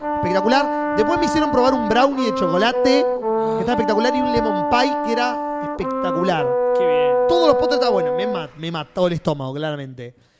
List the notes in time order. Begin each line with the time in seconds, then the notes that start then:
0.00 D4
2.15 C4
2.68 B3
3.20 A3
3.68 D4
5.81 C4
6.33 B3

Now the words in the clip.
Espectacular. Después me hicieron probar un brownie de chocolate, que está espectacular, y un lemon pie, que era espectacular. Qué bien. Todos los postres estaban buenos. Me, ma- me mató el estómago, claramente.